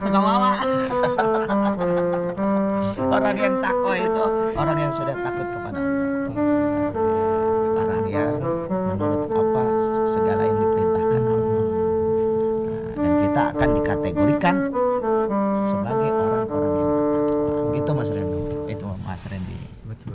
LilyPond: \new Staff \with { instrumentName = "bassoon" } { \time 4/4 \tempo 4 = 102 g4 c'8 b8 a8 g8 f4 | g4 c8. c'8 b8 a4 e'16~ | e'8. f'4 cis'4 d'4 a16~ | a4.~ a16 d8 e8 fis8 d8 a16~ |
a1~ | a2 d'4 d4 | d'8 cis'8 b8 a8 g4 a4 | d1 | }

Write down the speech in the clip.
tuh kawawa. orang yang takwa itu orang yang sudah takut kepada Allah. Oh, iya. Orang yang menurut apa segala yang diperintahkan Allah. Nah, dan kita akan dikategorikan sebagai orang-orang yang bertakwa. Gitu Mas Reno. Itu Mas Randy. betul